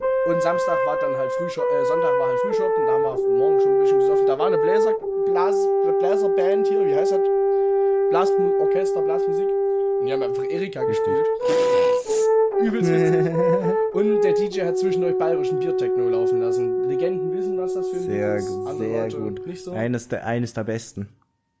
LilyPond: \new Staff \with { instrumentName = "horn" } { \time 4/4 \tempo 4 = 96 c''2~ c''8 b'4. | a'4 g'2 a'4 | g'1~ | g'1~ |
g'4~ g'16 a'4 b'4 a'8. | g'16 fis'4 b'8 a'8 gis'4 fis'8.~ | fis'1~ | fis'1 | }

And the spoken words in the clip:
Und Samstag war dann halt Frühshop, äh, Sonntag war halt Frühshoppen, da haben wir morgen schon ein bisschen gesoffen. Da war eine Bläser, Blas, Bläserband hier, wie heißt das? Blasorchester, Blasmusik. Und die haben einfach Erika gespielt. Übelst witzig. Und der DJ hat zwischendurch bayerischen Biertechno laufen lassen. Legenden wissen, was das für ein Sehr, ist. Andere sehr Leute gut. Nicht so. Eines der, eines der besten.